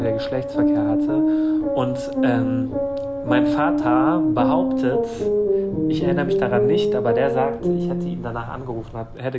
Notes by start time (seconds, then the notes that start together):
0.00 C#4
0.54 D4
1.07 D#4
1.62 C#4
2.14 C4
2.71 C#4
3.27 D4
3.80 D#4
4.37 C4
4.91 A#3
5.19 G#3
5.45 G3
5.73 D#3
6.00 F3
6.27 G3
6.50 G#3
7.04 A#3
7.63 F3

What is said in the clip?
wieder Geschlechtsverkehr hatte. Und ähm, mein Vater behauptet, ich erinnere mich daran nicht, aber der sagt, ich hätte ihn danach angerufen, hätte